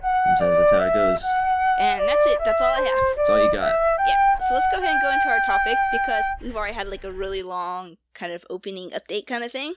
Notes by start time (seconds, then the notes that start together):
0.00 F#5
0.39 D5
0.79 E5
1.20 F#5
1.97 D5
2.39 E5
2.75 C5
3.16 D5
3.59 E5
3.97 G5
4.38 F#5
4.80 G5